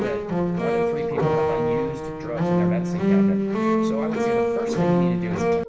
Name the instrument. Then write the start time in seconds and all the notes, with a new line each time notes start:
double bass
0.00 G#3
0.29 F3
0.58 A#3
1.21 D#3
2.38 F3
2.98 G3
3.54 A3
4.14 A#3
4.75 F3
5.37 A#3